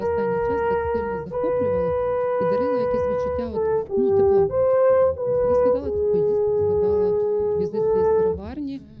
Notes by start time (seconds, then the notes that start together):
0.00 A#4
1.30 B4
3.52 A4
3.89 G4
4.49 C5
5.16 B4
5.82 G#4
7.72 A4